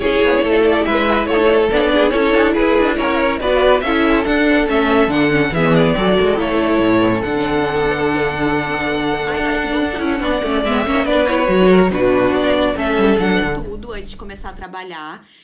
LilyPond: <<
  \new Staff \with { instrumentName = "violin" } { \time 4/4 \tempo 4 = 141 cis''4. d''8 e''4 cis''4 | d''4 cis''4 b'4 cis''4 | d''4 e''4 fis''4 e''4 | fis''4 e''8 d''4. cis''4~ |
cis''4 fis''2.~ | fis''1~ | fis''4 e''4 d''8 cis''4. | b'4 d''4 e''4 fis''4 | }
  \new Staff \with { instrumentName = "violin" } { \time 4/4 gis'4 a'4 b'4 a'4~ | a'8 gis'8 a'4 gis'4 ais'4 | b'4 a'2.~ | a'4 gis'4 a'2~ |
a'1~ | a'1 | d''4. cis''8 b'4. ais'8 | fis'2 a'2 | }
  \new Staff \with { instrumentName = "viola" } { \time 4/4 e'1 | d'4 e'2. | fis'4 e'4 d'4 cis'4 | d'8 cis'8 b4 fis'4 e'4~ |
e'4 d'2.~ | d'2.~ d'8 e'8 | d'8 cis'8 b8 cis'8 d'8 e'8 fis'4 | d'2 cis'4 d'4 | }
  \new Staff \with { instrumentName = "cello" } { \time 4/4 cis'8 b8 a4 gis4 a4 | b4 cis'8 d'8 e'8 d'8 cis'4 | b4 cis'4 d'4 a4 | d4 e4 fis8 gis8 a4 |
a,4 d2.~ | d2 d'4. cis'8 | b8 a8 gis8 ais8 b4 fis4 | b,4 b4 a8 g8 fis8 d8 | }
>>